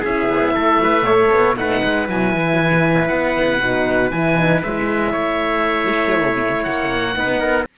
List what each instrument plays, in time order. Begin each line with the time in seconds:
0.00 cello C#4, horn E4, trumpet G#4, oboe E5
0.28 cello B3
0.54 cello A3, trumpet A4
0.83 trumpet B4
1.04 horn A4, trumpet C#5
1.31 cello B3
1.56 cello A3, horn D#4, trumpet B4, oboe F#5
1.83 cello G#3
2.08 cello F#3, horn E4, oboe G#5
2.33 cello E3
3.08 cello B3, oboe F#5
3.60 cello B2, horn D#4
4.10 cello E3, horn E4, oboe G#5
4.36 horn D#4
4.62 cello G#3, horn E4, oboe E5
5.11 cello A3, trumpet C#5
6.63 cello A#3, oboe F#5
7.14 cello B3, horn D#4, trumpet B4
7.40 trumpet A#4